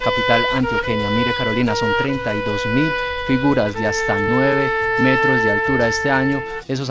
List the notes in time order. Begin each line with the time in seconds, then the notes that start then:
0.00 B4
0.62 A#4
0.82 B4
1.66 A#4
2.07 B4
3.74 A4